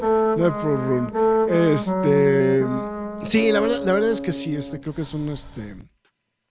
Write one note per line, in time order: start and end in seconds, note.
0.00 0.37 A3
0.38 1.12 G#3
1.12 1.47 A3
1.47 1.85 G#3
1.85 2.59 F#3
2.59 3.32 G#3
3.32 4.80 C#3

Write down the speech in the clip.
no hay pro run. Este, sí, la verdad, la verdad es que sí, este, creo que es un, este,